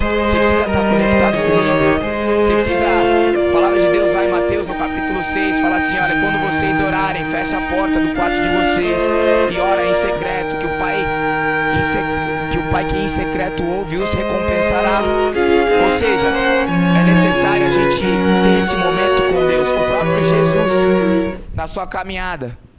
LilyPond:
<<
  \new Staff \with { instrumentName = "violin" } { \time 4/4 \tempo 4 = 90 dis''1 | f''4 d''2 g''4~ | g''1~ | g''16 f''4 dis''4 d''4 g''8.~ |
g''1~ | g''4 dis''2 f''4 | fis''4 gis''2 fis''4~ | fis''4 dis''4 cis''2 | }
  \new Staff \with { instrumentName = "violin" } { \time 4/4 c''4 ais'8 c''8 cis''4 c''4~ | c''4 ais'2.~ | ais'1~ | ais'4~ ais'16 c''4 ais'4.~ ais'16~ |
ais'1~ | ais'4 c''4. ais'8 gis'4 | ais'8 c''8 cis''4. b'8 ais'4 | cis''4 b'2 ais'4 | }
  \new Staff \with { instrumentName = "viola" } { \time 4/4 gis'4 ais'4 gis'8 g'8 gis'4 | f'2. dis'4~ | dis'1~ | dis'16 f'2. dis'8.~ |
dis'1~ | dis'2 gis'8 fis'8 f'8 dis'8 | cis'4. dis'8 f'4 cis'4 | fis'2 g'4 fis'8 e'8 | }
  \new Staff \with { instrumentName = "cello" } { \time 4/4 gis4 g4 dis4 gis4 | a4 ais2 dis'4~ | dis'4 dis2~ dis16 dis'8.~ | dis'16 d'4 a4 ais4 dis8.~ |
dis1~ | dis4 gis2 cis'8 c'8 | ais4 f4 cis4 fis4 | ais4 b4 e4 fis4 | }
>>